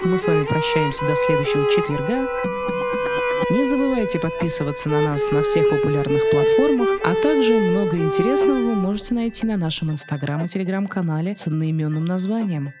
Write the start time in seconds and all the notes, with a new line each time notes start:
0.00 F#4
0.22 G#4
0.46 A#4
0.97 B4
1.44 G#4
1.89 B4
4.87 A4
5.14 G#4
6.07 A4
6.78 G4
7.00 A4
7.97 G4